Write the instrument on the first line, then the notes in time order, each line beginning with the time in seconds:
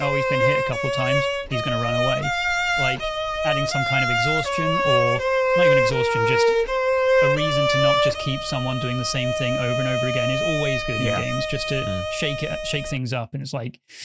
violin
0.00 C5
0.72 C#5
1.51 D#5
2.22 F5
2.99 D#5
3.70 F5
4.44 C#5
5.19 C5
5.91 A#4
6.67 C5
7.36 D5
8.14 D#5